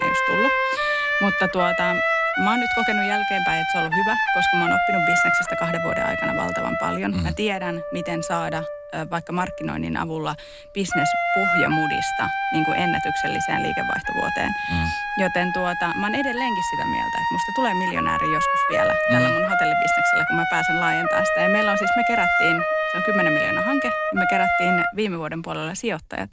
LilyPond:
\new Staff \with { instrumentName = "trumpet" } { \time 4/4 \tempo 4 = 77 c''4 d''4 e''4 fis''4 | g''4 a''8 g''8 f''4 e''4~ | e''4 d''2.~ | d''2 f''4 g''4~ |
g''2 gis''2~ | gis''4 ais''2 cis''4 | dis''4 f''4 fis''4 dis''4 | f''4 dis''2 f''4 | }